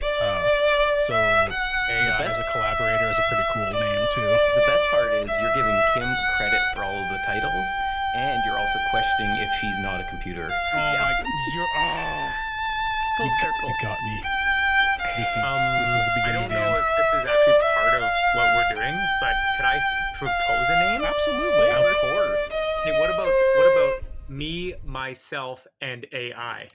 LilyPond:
\new Staff \with { instrumentName = "violin" } { \time 4/4 \tempo 4 = 80 d''4. e''8 fis''4 e''4~ | e''4 d''2 e''4 | fis''4 g''2.~ | g''2 f''4 ais''4 |
a''2. g''4 | f''2 e''4 d''8 e''8 | f''4 g''2 f''4 | d''2 dis''4 c''4 | }